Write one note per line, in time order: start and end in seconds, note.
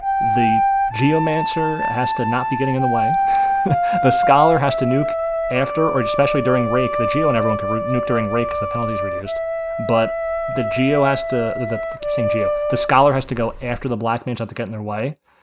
0.00 0.90 G5
0.90 2.75 A5
2.76 3.67 G5
3.67 4.59 F5
4.61 5.53 E5
5.53 9.22 D5
9.24 11.99 E5
11.99 12.91 D5